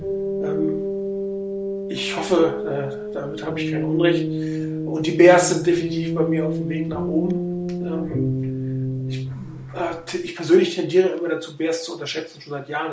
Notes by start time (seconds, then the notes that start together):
0.00 G3
2.33 G#3
3.48 D#3
5.77 E3
6.93 F3
8.12 C3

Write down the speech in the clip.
Ähm, ich hoffe, damit habe ich kein Unrecht. Und die Bears sind definitiv bei mir auf dem Weg nach oben. Ähm, ich, ich, persönlich tendiere immer dazu, Bears zu unterschätzen, schon seit Jahren.